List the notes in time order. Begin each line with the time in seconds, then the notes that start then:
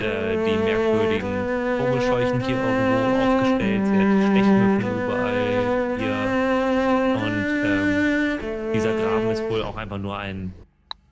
0.00 A3
1.21 B3
2.40 C4
3.60 G3
4.82 B3
5.99 C4
7.18 D4
8.40 A3